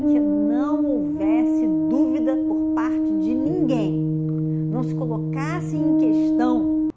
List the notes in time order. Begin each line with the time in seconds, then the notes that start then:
0.00 D4
1.15 D#4
3.45 D#3
5.75 D#4